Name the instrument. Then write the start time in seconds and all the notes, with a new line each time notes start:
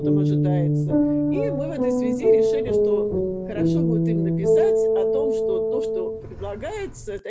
tuba
0.00 D3
0.90 D4
1.33 C#4
1.77 B3
2.21 A3
2.66 G#3
3.11 F#3
3.56 E3
4.42 A3